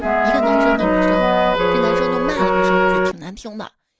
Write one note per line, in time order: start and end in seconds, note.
0.00 0.80 G#3
0.00 0.40 B3
0.00 0.39 G#4
0.00 0.77 E5
0.41 0.78 C#4
0.41 0.78 A#4
0.77 1.57 F#3
0.77 1.17 D#4
0.77 2.34 B4
0.77 1.55 D#5
1.17 1.55 B3
1.55 2.35 F3
1.55 2.33 G#4
1.55 3.12 C#5
2.35 3.12 F#3
2.35 3.12 F#4
2.35 3.12 A#4